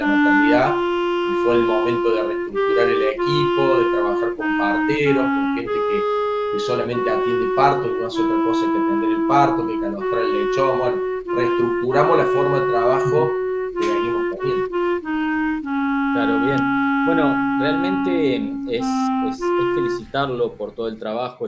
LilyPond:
\new Staff \with { instrumentName = "clarinet" } { \time 4/4 \tempo 4 = 96 d'4 f'2. | g'4 f'2 dis'4 | cis'4 gis'2 fis'4~ | fis'4 e'2. |
fis'2 f'4 fis'4~ | fis'2 f'4 fis'8 f'8 | dis'4 cis'2.~ | cis'2 c'4 f'4 | }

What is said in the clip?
la maternidad. Y fue el momento de reestructurar el equipo, de trabajar con parteros, con gente que, que solamente atiende parto y no hace otra cosa que atender el parto, que calostrar el lechón. Bueno, reestructuramos la forma de trabajo que venimos teniendo. Claro, bien. Bueno, realmente es, es, felicitarlo por todo el trabajo.